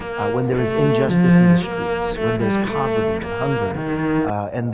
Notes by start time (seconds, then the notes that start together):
0.00 A#3
0.57 A3
1.09 F3
1.62 A#3
2.16 A3
2.40 G3
2.68 A3
3.22 A#3
3.75 D#3